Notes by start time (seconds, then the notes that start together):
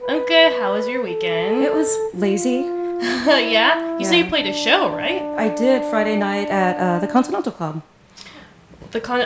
0.00 B4
1.06 A4
2.13 F4
3.20 E4
4.28 D4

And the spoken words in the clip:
I'm good. How was your weekend? It was lazy. yeah, you said you played a show, right? I did Friday night at uh, the Continental Club. The con.